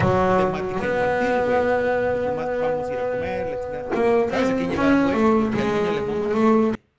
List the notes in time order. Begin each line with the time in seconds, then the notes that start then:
0.00 F#3
0.79 B3
3.94 A#3
4.30 C4
4.76 C#4
5.13 A3
5.54 G#3
6.34 A3